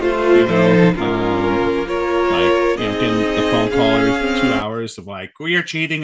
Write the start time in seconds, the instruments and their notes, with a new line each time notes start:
0.00 cello A3, violin F4 C5, viola F4
0.47 cello F3, viola D#4, violin A4
0.94 cello A#3, viola C#4, violin F4 A#4
1.86 viola F4, violin A#4 C#5
2.77 cello C4, viola D#4, violin G#4 D#5
3.69 viola C#4, cello C#4, violin F5
4.20 viola C4